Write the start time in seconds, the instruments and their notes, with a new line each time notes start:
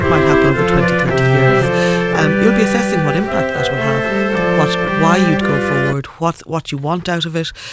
0.00 double bass C4, cello E4, clarinet G4, trumpet C5
0.52 double bass F3, cello F4, clarinet A4
0.80 clarinet B4, trumpet D5
1.09 double bass C3, cello G4, clarinet C5, trumpet E5
1.60 double bass F3, cello A4, trumpet D5
2.15 double bass G3, cello G4, clarinet B4
3.25 double bass C4, clarinet C5, trumpet E5
3.52 double bass B3
3.77 double bass A3, cello A4
4.07 double bass G3
4.34 double bass F3, trumpet D5
4.85 double bass G3, cello G4
5.40 cello F4, clarinet B4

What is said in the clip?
it might happen over 20, 30 years. Um, you'll be assessing what impact that will have, what why you'd go forward, what what you want out of it.